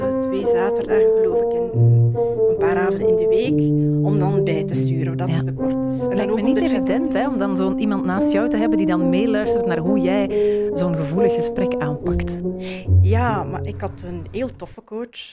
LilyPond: \new Staff \with { instrumentName = "tuba" } { \time 4/4 \tempo 4 = 140 c'4 ais4 a4 ais4 | ais,4 ais8 a8 g4 a4 | d2 g4 c4~ | c4 c'4 b4 c'4~ |
c'2. d'4 | dis'4 c'4 ais4 c'4 | gis4 cis'4 ais4 b4 | f4 fis4 fis,4 cis4 | }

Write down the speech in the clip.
twee zaterdagen geloof ik en een paar avonden in de week, om dan bij te sturen, dat ja. het tekort is. En Lijkt me niet evident hè, om dan zo'n iemand naast jou te hebben die dan meeluistert naar hoe jij zo'n gevoelig gesprek aanpakt. Ja, maar ik had een heel toffe coach.